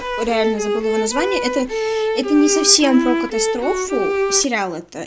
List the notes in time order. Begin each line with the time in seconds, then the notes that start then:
0.00 B4
0.30 A4
0.57 G#4
0.83 A4
1.10 B4
1.68 A4
2.22 G4
2.81 E4
3.30 A4
3.62 F#4
3.88 G4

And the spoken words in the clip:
реально забыла его название. Это, это не совсем про катастрофу, сериал это.